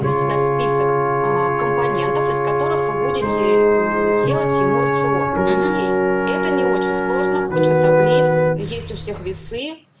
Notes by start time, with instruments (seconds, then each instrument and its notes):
0.00 tuba C#3, trombone F4, horn G#4, trumpet C#5
3.21 tuba G#3, trombone D#4, trumpet C5
4.24 tuba C#3, trombone C#4, trumpet C#5
5.35 tuba F#3, horn F#4, trumpet A#4
7.50 tuba D#3, trombone B3, trumpet B4